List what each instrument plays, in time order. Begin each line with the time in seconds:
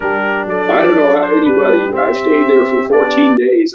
0.00 tuba G3, trombone D4, horn G4, trumpet A#4
0.46 tuba F#3, horn A4, trumpet D5
0.73 horn G4
1.00 horn A4
1.21 trumpet C5
1.44 tuba G3, horn G4, trumpet B4
1.92 trombone C4, tuba C4, trumpet E5
2.90 tuba B3, trombone D4, trumpet D5